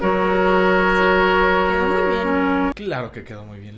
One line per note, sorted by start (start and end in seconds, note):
0.00 2.72 F#3
0.00 2.18 F#4
0.00 2.72 A#4
0.00 2.72 C#5
2.22 2.72 C#4